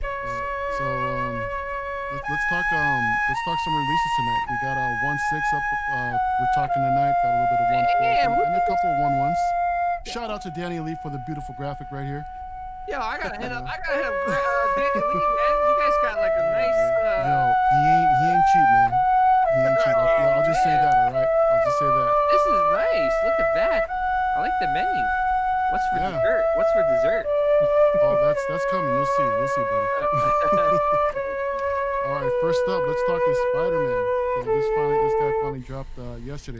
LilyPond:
\new Staff \with { instrumentName = "flute" } { \time 4/4 \tempo 4 = 54 cis''2 gis''4 ais''4 | gis''4. fis''8 f''2~ | f''4 fis''2.~ | fis''8 cis''4 d''4 e''4 fis''8~ |
fis''8 g''8 fis''8 e''4 fis''8 e''8 d''8~ | d''8 e''4 fis''2 e''8~ | e''8 d''4 cis''4. d''4 | cis''4 b'2 a'4 | }